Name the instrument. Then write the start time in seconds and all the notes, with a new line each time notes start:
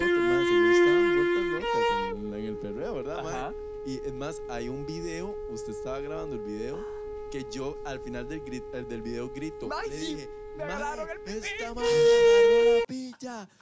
violin
0.00 F4
1.60 A#4
2.12 G#4
11.79 A#4